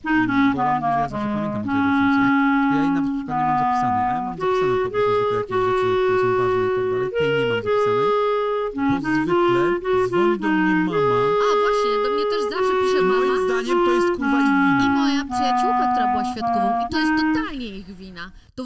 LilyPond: \new Staff \with { instrumentName = "clarinet" } { \time 4/4 \tempo 4 = 110 dis'8 cis'8 b8 ais8 gis4 cis'4~ | cis'2 b2 | fis'4 gis'4 fis'2~ | fis'4 ais'4 gis'2 |
cis'8 dis'8 f'4 fis'8 f'8 dis'4 | gis'2. fis'4~ | fis'4 f'4 cis'2 | b2 ais4 dis'4 | }